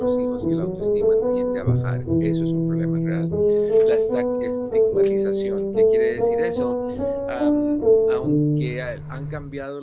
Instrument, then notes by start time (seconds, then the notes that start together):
tuba
0.00 B3
0.42 E3
0.60 F#3
0.79 G#3
1.00 A3
1.21 B3
1.65 B2
2.07 E3
3.31 G#3
3.69 A3
4.09 B3
4.71 A3
4.93 G3
5.74 A3
6.17 A#3
6.55 B3
6.98 C#4
7.38 D4
7.82 A3
8.23 D3